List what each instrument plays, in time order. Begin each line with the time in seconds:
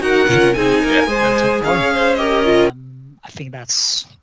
0.00 cello D#4, viola F#4, violin A#4 F#5
0.28 cello C#4, viola F4
0.53 cello C4, viola D#4, violin G#4 G#5
0.82 cello A#3, violin A#4
1.06 cello G#3, viola G#4, violin C5
1.63 cello C#4, violin C#5 F5
1.93 violin C5
2.14 viola G4, violin A#4 D#5
2.44 viola F4